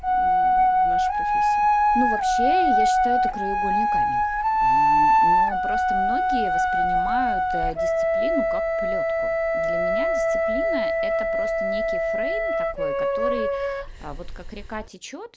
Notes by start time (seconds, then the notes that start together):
0.00 F#5
1.09 G#5
2.20 F#5
3.31 G#5
4.42 A5
5.49 F#5
7.75 E5
12.75 C#5